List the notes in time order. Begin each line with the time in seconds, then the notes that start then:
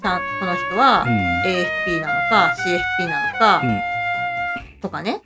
0.02 C#5
1.05 F5
1.53 D#5
2.06 F5
2.57 F#5
3.06 G#5
3.33 F#5
3.59 F5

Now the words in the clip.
この人はうん。AFP なのか CFP なのか、うん。とかね。